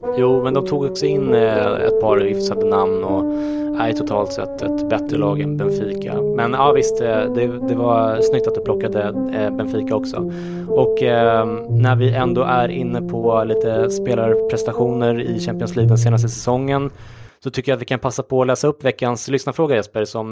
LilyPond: \new Staff \with { instrumentName = "tuba" } { \time 4/4 \tempo 4 = 118 b4 fis4 g8 a8 b8 a8 | g4 a4 d'2 | cis'4 d'4 d4 g4 | gis4 a4 b4 c'4 |
a4 g4 c'2 | f4 a4 ais4 ais,4 | f2 ais8 a8 g4 | a4 ais4 f4 ais,4 | }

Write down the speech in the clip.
Jo, men de tog också in eh, ett par hyfsade namn och är totalt sett ett bättre lag än Benfica. Men ja, visst, eh, det, det var snyggt att du plockade eh, Benfica också. Och eh, när vi ändå är inne på lite spelarprestationer i Champions League den senaste säsongen så tycker jag att vi kan passa på att läsa upp veckans lyssnarfråga Jesper som